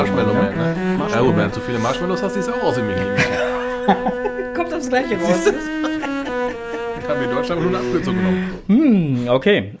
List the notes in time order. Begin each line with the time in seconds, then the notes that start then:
0.00 B3
0.54 E3
0.75 F#3
0.98 G#3
1.26 E3
1.49 B3
5.02 E4
5.53 D#4
6.01 C#4
6.26 B3
6.51 A#3
7.01 B3
7.52 B2
8.01 F#3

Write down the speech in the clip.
Marshmallow Man, ne? Ja Marshmallow gut, wenn du zu viele Marshmallows hast, siehst du auch aus wie Michelin. Kommt das gleiche raus. Du? Und haben die Deutschen einfach nur eine Abkürzung genommen. Okay.